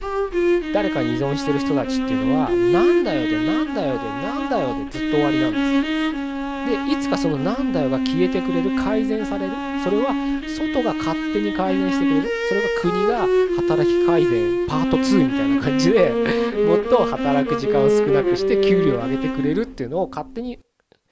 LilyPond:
\new Staff \with { instrumentName = "viola" } { \time 4/4 \tempo 4 = 98 g'8 f'8 dis'4 cis'4 c'4 | f'4 dis'4 cis'2 | dis'4 cis'8 dis'8 cis'2 | c'2. cis'4~ |
cis'4 dis'2 cis'4 | ais'4 gis'8 fis'8 f'2 | c'4 cis'8 c'8 ais4 gis8 ais8 | c'8 ais16 gis8. g16 f16 g4 c'4 | }